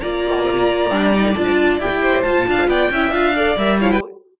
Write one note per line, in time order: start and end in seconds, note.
0.00 0.90 A#3
0.00 0.91 F4
0.00 2.01 D5
0.00 1.33 A#5
0.90 1.34 G3
0.90 1.13 D4
1.13 1.35 D#4
1.33 1.79 D4
1.33 1.80 F4
1.33 1.77 A5
1.79 2.23 E4
1.79 2.24 G4
1.79 2.22 G5
2.01 2.46 C5
2.22 2.46 F4
2.22 2.92 F4
2.22 2.66 A5
2.47 2.67 D4
2.47 2.69 F5
2.67 2.89 B3
2.67 2.91 D5
2.67 3.12 G5
2.90 3.11 C#4
2.90 3.12 E4
2.90 3.36 E5
3.11 3.56 D4
3.11 3.34 F4
3.11 3.57 F5
3.35 3.58 A4
3.35 3.80 D5
3.56 4.00 G3
3.56 3.80 A#4
3.56 3.80 E5
3.80 4.01 E4
3.80 3.91 C#5
3.80 3.91 F5
3.91 4.01 B4
3.91 4.01 G5